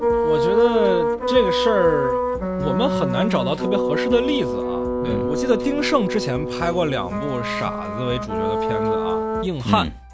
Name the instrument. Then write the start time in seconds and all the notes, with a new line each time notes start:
bassoon
0.00 A#3
1.19 B3
2.40 F#3
3.56 B2
7.09 G#3
8.27 A3